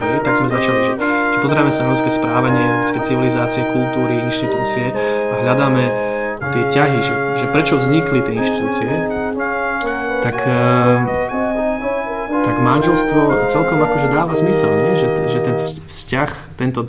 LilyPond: <<
  \new Staff \with { instrumentName = "trumpet" } { \time 4/4 \tempo 4 = 122 g''8 f''8 dis''4 f''4 g''4~ | g''4 gis''4 g''2~ | g''4 ais''4 gis''2~ | gis''4 f''2.~ |
f''4 gis''4. fis''8 f''4 | fis''4 gis''4. dis''8 gis''4~ | gis''2 g''4 f''4~ | f''4 dis''2. | }
  \new Staff \with { instrumentName = "horn" } { \time 4/4 ais'4 c''4 ais'2~ | ais'1~ | ais'2 c''2~ | c''4 gis'2.~ |
gis'1 | ais'8 b'8 cis''4 b'4 dis''4 | cis''8 ais'8 b'8 ais'4. c''4 | ais'8 gis'8 g'2. | }
  \new Staff \with { instrumentName = "trombone" } { \time 4/4 dis'8 f'8 g'4 f'4 dis'4~ | dis'4 f'4 dis'2~ | dis'1~ | dis'4 cis'2.~ |
cis'4 dis'8 cis'8 dis'4 cis'4~ | cis'4 fis'2~ fis'8 dis'8 | e'4 f'4. dis'4 d'16 c'16 | d'4 ais2. | }
  \new Staff \with { instrumentName = "tuba" } { \time 4/4 dis'8 d'8 c'4 d'4 dis'4~ | dis'4 d'4 dis'2~ | dis'4 g4 gis2~ | gis4 cis2. |
cis'4 c'2 cis'4 | ais2 b4 c'4 | cis'4 d'4 dis'4 gis4 | ais4 dis2. | }
>>